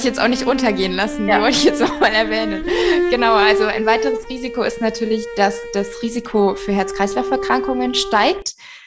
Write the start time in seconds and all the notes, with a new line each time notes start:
0.00 C4
1.03 D4
2.11 D#4
2.63 F4
3.15 G4
3.69 A4
4.23 A#4
6.32 G4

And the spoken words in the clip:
ich jetzt auch nicht untergehen lassen. Ja. Die wollte ich jetzt nochmal erwähnen. Genau, also ein weiteres Risiko ist natürlich, dass das Risiko für Herz-Kreislauf-Erkrankungen steigt.